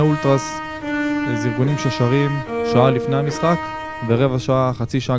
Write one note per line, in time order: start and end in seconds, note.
0.00 0.81 D#4
0.81 1.63 D4
1.67 2.47 D#4
2.47 3.29 A#3
3.29 4.11 D#4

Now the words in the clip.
אולטרס אה, זה ארגונים ששרים שעה לפני המשחק, ורבע שעה, חצי שעה